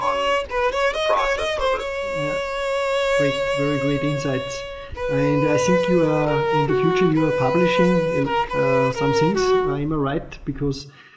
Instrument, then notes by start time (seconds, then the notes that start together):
violin
0.00 C#5
0.50 B4
0.72 C#5
0.93 D#5
1.17 C#5
1.37 D#5
1.58 C5
1.78 C#5
4.95 B4
6.26 A#4
6.68 F#4
7.15 B4
8.24 A#4
8.49 B4
8.94 A#4
9.34 F#4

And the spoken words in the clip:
on the process of it. Yeah. Great, very great insights. And I think you are in the future you are publishing uh, some things. Uh, am I right? Because